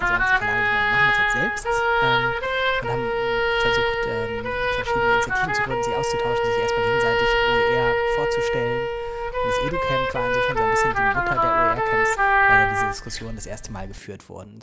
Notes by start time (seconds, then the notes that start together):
0.00 F4
0.18 F#4
0.39 G#4
1.64 A#4
2.41 C5
2.83 A#4
4.44 B4
4.85 A#4
5.29 F#4
5.47 G#4
5.69 A#4
9.32 B4
9.72 C5
10.14 B4
10.54 A4
10.94 G4
11.14 F4
11.35 E4
11.76 A4
12.16 G4